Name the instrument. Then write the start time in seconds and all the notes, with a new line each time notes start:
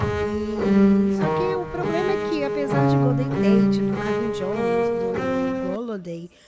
double bass
0.00 G#3
0.62 G3
1.22 D#3
1.83 G#3
2.72 C#3
3.34 G3
3.95 G#3
4.55 A#3
5.17 C4